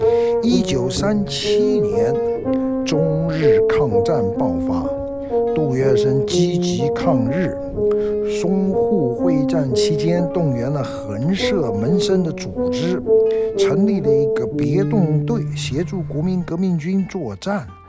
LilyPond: \new Staff \with { instrumentName = "tuba" } { \time 4/4 \tempo 4 = 124 ais4 fis4 cis4 gis4 | ais4 c'4 cis'4 a4 | ais4 c'4 cis'4 ais4 | gis4 f4 ais8 c'8 cis'4 |
gis2 ais4 c'4 | gis4 cis'2~ cis'8 b8 | ais8 gis8 fis4 b4 a4 | g4 a4 d2 | }